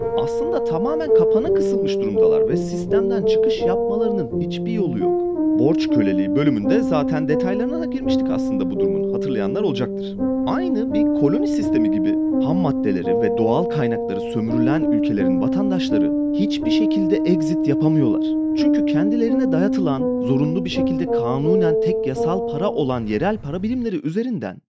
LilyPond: \new Staff \with { instrumentName = "tuba" } { \time 4/4 \tempo 4 = 84 ais4. a8 g4 a8 f8 | g8 a8 ais4 f4 f'8 dis'8~ | dis'16 d'4 c'4 b4 c'8.~ | c'16 g2 c'4 d'8.~ |
d'16 dis'4 c'4 ais4.~ ais16~ | ais16 dis'8 d'8 c'4 d'4 dis'8.~ | dis'2 d'4 c'4 | b4 c'8 ais8 a4 ais4 | }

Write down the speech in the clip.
Aslında tamamen kapana kısılmış durumdalar ve sistemden çıkış yapmalarının hiçbir yolu yok. Borç köleliği bölümünde zaten detaylarına da girmiştik aslında bu durumun. Hatırlayanlar olacaktır. Aynı bir koloni sistemi gibi ham maddeleri ve doğal kaynakları sömürülen ülkelerin vatandaşları hiçbir şekilde exit yapamıyorlar. Çünkü kendilerine dayatılan, zorunlu bir şekilde kanunen tek yasal para olan yerel para birimleri üzerinden